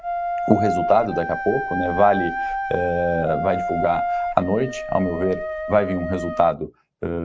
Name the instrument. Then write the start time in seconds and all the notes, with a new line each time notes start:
flute
0.00 F5
1.06 G5
3.25 F5
4.37 D#5